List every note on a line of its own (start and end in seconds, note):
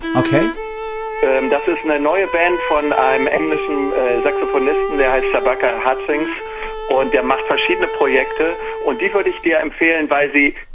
0.02 0.55 E4
0.55 2.21 A4
2.23 2.79 B4
2.80 3.32 A4
3.32 6.09 G4
6.09 6.36 E4
6.38 9.43 A4